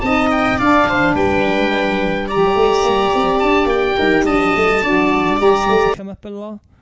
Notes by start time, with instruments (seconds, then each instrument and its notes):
0.00 tuba C4, saxophone D#4, viola D#5, oboe A5
0.31 oboe G5
0.58 tuba D4, saxophone D4, viola D5, oboe F5
0.88 viola C5
1.14 tuba G3, viola B4, oboe G5
2.27 saxophone G4, viola D5, oboe A#5
2.54 tuba A3
2.83 tuba A#3
3.14 tuba C4
3.39 tuba D4, oboe A5
3.65 tuba A#3, oboe G5
3.96 tuba D#4, viola A#4
4.25 tuba D4, viola D#5, oboe A5
4.55 tuba A3
4.82 tuba D4, saxophone F#4, viola D5
5.37 tuba G3, saxophone G4, oboe A#5
5.68 tuba A3